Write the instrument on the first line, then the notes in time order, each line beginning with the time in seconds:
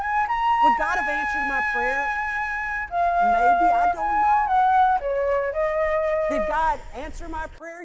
flute
0.00 G#5
0.28 A#5
0.78 G#5
2.89 F5
3.95 G#5
4.46 F#5
5.00 C#5
5.52 D#5